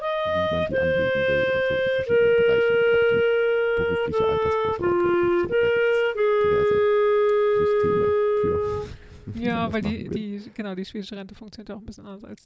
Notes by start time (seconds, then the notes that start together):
0.00 D#5
0.70 C5
2.06 A#4
4.10 A4
4.79 F4
5.48 A#4
6.15 G#4